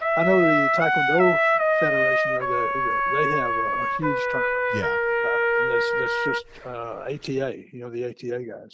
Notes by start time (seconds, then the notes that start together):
0.00 E5
0.80 F#5
1.19 E5
1.59 D#5
2.40 C#5
4.01 B4
4.82 A#4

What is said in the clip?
I know the Taekwondo Federation, you know, the, the they have a, a huge tournament. Yeah. Uh, that's that's just uh, ATA, you know, the ATA guys.